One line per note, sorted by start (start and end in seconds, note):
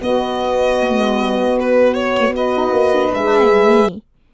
0.00 2.32 B3
0.00 2.70 B3
0.00 2.34 F#4
0.00 1.58 D#5
1.60 1.94 B4
1.94 2.33 C#5
2.32 3.10 F#4
2.32 3.89 B4
2.32 3.13 D#5
2.70 3.09 A#3
3.12 3.89 G#3
3.12 3.89 G#4
3.12 3.89 E5